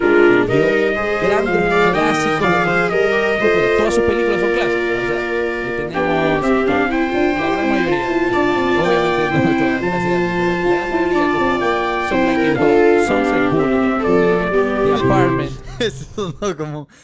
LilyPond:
<<
  \new Staff \with { instrumentName = "trumpet" } { \time 4/4 \tempo 4 = 124 ais'4 dis''2 f''4 | g''4 f''4 dis''2 | d''1~ | d''16 g''4 e''8 f''8 g''4.~ g''16~ |
g''16 a''2 g''4.~ g''16~ | g''16 a''2.~ a''8. | g''2 f''2 | e''4 d''2 c''4 | }
  \new Staff \with { instrumentName = "viola" } { \time 4/4 f'4 ais'4 c''4. d''8 | dis''4 d''8 c''8 ais'4 c''4 | ais'1~ | ais'16 g'2 c''4.~ c''16~ |
c''4~ c''16 d''2 c''8.~ | c''2. d''4~ | d''4 c''8 ais'8 a'4 g'4~ | g'4 a'4 g'2 | }
  \new Staff \with { instrumentName = "viola" } { \time 4/4 d'4 dis'4 gis'4 gis4 | ais8 ais'8 gis'4. g'8 f'4~ | f'1~ | f'16 d'4 c'8 d'8 e'8 f'8 g'8 e'16~ |
e'16 f'2. e'8.~ | e'16 f'2.~ f'8.~ | f'4 e'4 f'4 d'4 | c'4. b16 a16 b4 e'4 | }
  \new Staff \with { instrumentName = "tuba" } { \time 4/4 gis4 g4 gis8 g8 f4 | dis4 f4 g4 a4 | ais1~ | ais16 b4 c'4. d'8 e'8 c'16~ |
c'16 f'8 e'8 d'8 c'8 ais4 c'8.~ | c'16 f4.~ f16 f'8 e'8 d'8 c'8 | ais4 c'4 d'4 b4 | c'4 f4 g4 c4 | }
>>